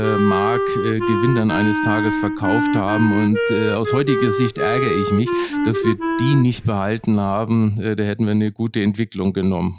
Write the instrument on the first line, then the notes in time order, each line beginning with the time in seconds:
clarinet
0.00 G4
0.96 F4
1.45 D#4
2.39 D4
2.83 D#4
3.31 A#4
3.82 G#4
4.03 G4
4.54 G#4
5.23 F4
5.48 D4
5.72 G4
5.82 F4
5.97 E4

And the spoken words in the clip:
Mark Gewinn dann eines Tages verkauft haben. Und aus heutiger Sicht ärgere ich mich, dass wir die nicht behalten haben, äh, da hätten wir eine gute Entwicklung genommen.